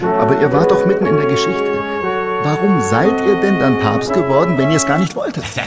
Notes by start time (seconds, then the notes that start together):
0.00 F#3 A3 C#4 F#4
0.50 G#3 B3
1.01 A3 C#4 F#4 C#5
1.53 G#3
1.76 G#4
2.00 F#3 F#4 A4
3.02 C4 D#5
3.52 G#4
4.07 C#4 E4 E5
4.56 C#4 E5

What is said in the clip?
aber ihr wart doch mitten in der Geschichte. Warum seid ihr denn dann Papst geworden, wenn ihr es gar nicht wolltet?